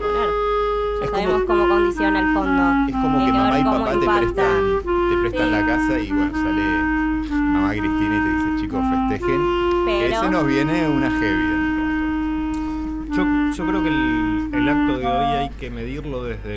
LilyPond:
\new Staff \with { instrumentName = "clarinet" } { \time 4/4 \tempo 4 = 124 gis'2~ gis'8 fis'8 f'4 | dis'4 cis'4 c'2 | f'4 g'4 f'4 dis'4~ | dis'8 d'8 dis'2 d'4 |
dis'2 c'4 f'4~ | f'4 dis'2.~ | dis'2. d'4 | dis'2 d'4 ais4 | }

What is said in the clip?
poner. Ya sabemos cómo condiciona el fondo. Es como que, mamá y papá te prestan, te prestan la casa y bueno, sale mamá Cristina y te dice, chicos, festejen. Que ese nos viene una heavy en un rato. Yo, creo que el, acto de hoy hay que medirlo desde